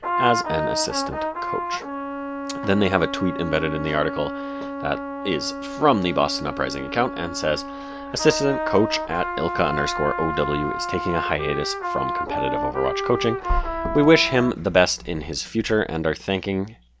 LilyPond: \new Staff \with { instrumentName = "trombone" } { \time 4/4 \tempo 4 = 132 f'4 dis'4 cis'8 dis'8 f'4 | cis'1~ | cis'1~ | cis'1~ |
cis'2 dis'2 | f'1~ | f'4 g'4 f'4 d'4 | g'4. f'8 e'2 | }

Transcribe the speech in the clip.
as an assistant coach. Then they have a tweet embedded in the article that is from the Boston Uprising account and says, Assistant coach at Ilka underscore OW is taking a hiatus from competitive Overwatch coaching. We wish him the best in his future and are thanking